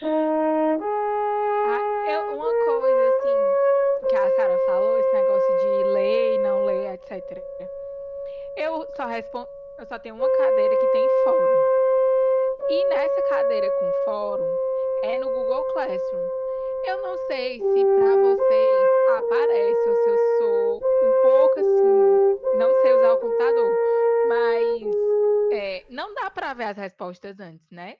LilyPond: \new Staff \with { instrumentName = "horn" } { \time 4/4 \tempo 4 = 75 dis'4 gis'2 ais'8 c''8 | cis''4 c''2.~ | c''8. cis''2.~ cis''16~ | cis''8. c''2. cis''16~ |
cis''4.~ cis''16 c''2~ c''16~ | c''2 g'4 c''4 | ais'2 c''4 g'4 | c''4 ais'2 gis'4 | }